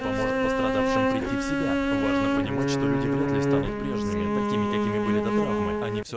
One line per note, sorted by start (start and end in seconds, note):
0.00 1.20 C4
1.24 2.44 C#4
2.44 3.64 C#3
3.66 6.03 G#3